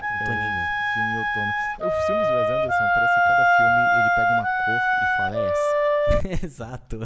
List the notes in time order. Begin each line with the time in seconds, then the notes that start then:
0.00 G#5
1.80 D#5
2.68 F5
4.42 F#5
5.33 D5